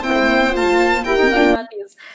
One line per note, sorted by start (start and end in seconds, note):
0.00 0.53 C4
0.00 0.49 E4
0.00 1.03 C5
0.00 0.55 G5
0.49 1.01 F4
0.49 1.05 F4
0.55 1.04 A5
1.04 1.16 E4
1.04 1.31 G4
1.04 1.56 A#4
1.04 1.55 G5
1.16 1.29 D#4
1.34 1.56 D4
1.34 1.56 F4